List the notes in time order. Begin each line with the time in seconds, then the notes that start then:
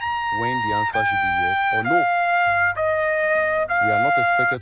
0.00 A#5
0.93 G5
1.84 F5
2.76 D#5
3.69 F5